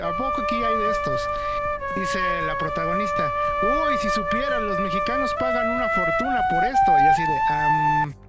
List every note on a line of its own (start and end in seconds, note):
0.02 1.79 D5
1.79 2.67 C#5
2.67 5.36 D5
5.36 6.24 E5
6.24 6.68 F#5
6.72 7.16 G5
7.16 8.04 A5